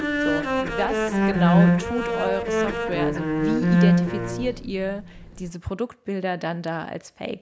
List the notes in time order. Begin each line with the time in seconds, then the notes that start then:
0.00 D4
0.44 C4
0.67 A#3
0.89 A3
1.11 G3
1.34 F3
1.79 A#3
2.46 A3
2.70 A#3
2.93 D3
3.17 D#3
3.61 F3
4.05 A#2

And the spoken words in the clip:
So, was genau tut eure Software? Also wie identifiziert ihr diese Produktbilder dann da als Fake?